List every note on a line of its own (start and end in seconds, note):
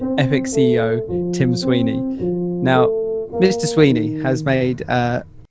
0.00 0.52 C4
0.52 1.08 A3
1.08 1.61 F3
1.61 2.17 C4
2.19 2.73 F3
2.73 3.29 A3
3.32 3.86 A#3
3.86 4.42 D#3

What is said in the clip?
Epic CEO Tim Sweeney. Now, Mr. Sweeney has made uh,